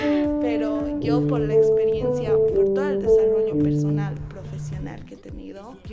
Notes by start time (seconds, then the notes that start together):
0.00 D4
1.03 D3
1.49 A3
2.00 B3
2.26 A3
2.53 G3
3.03 A3
3.51 D3